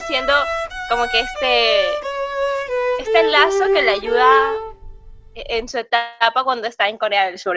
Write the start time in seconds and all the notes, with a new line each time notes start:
0.00 E5
0.70 F#5
1.35 D5
2.02 C#5
2.68 B4
3.05 A4
3.35 G4
4.04 A4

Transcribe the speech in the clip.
siendo como que este, este lazo que le ayuda e-, en su etapa cuando está en Corea del Sur.